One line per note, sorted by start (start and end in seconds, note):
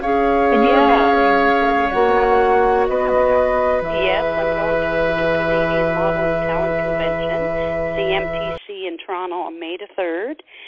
0.00 1.90 C#4
0.00 1.92 G#4
0.00 2.87 C#5
0.00 1.89 F5
1.89 2.88 A#3
1.89 3.82 F#4
1.89 2.85 F#5
2.86 3.81 B3
2.86 8.58 B4
2.86 3.81 D#5
3.81 8.57 E3
3.81 8.58 G#4
3.81 8.58 E5